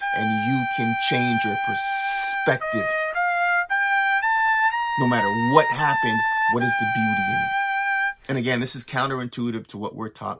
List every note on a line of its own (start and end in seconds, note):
0.00 2.60 G5
2.60 3.13 D#5
3.14 3.67 F5
3.69 4.22 G5
4.22 4.71 A5
4.71 5.76 A#5
5.77 6.56 A5
6.59 8.17 G5